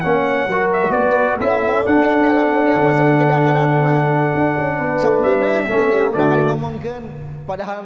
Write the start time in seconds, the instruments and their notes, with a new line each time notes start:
0.00 tuba A#3, trombone C#4, horn C#5, trumpet F#5
0.47 tuba F#3, trombone F#4, horn A#4
0.73 trumpet E5
0.91 tuba B3, horn B4, trumpet D5
1.39 tuba C#4, trombone E4, horn A4, trumpet E5
1.85 tuba D4, trombone D4, trumpet F#5
2.74 tuba D3
4.34 tuba D4
4.57 tuba C#4
4.77 tuba B3, horn B4
5.01 tuba A3
5.22 tuba G3, trumpet E5
5.66 tuba A3, trombone C#4, horn A4
5.90 horn G4
6.12 tuba D3, trombone A3, horn F#4, trumpet D5